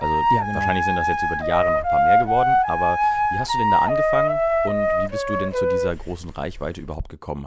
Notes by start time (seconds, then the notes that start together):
0.00 A#5
0.41 G#5
1.40 D#5
1.83 F5
2.25 F#5
2.63 G#5
3.47 A#5
3.87 D#5
4.28 E5
4.67 D#5
5.10 C#5
5.52 B4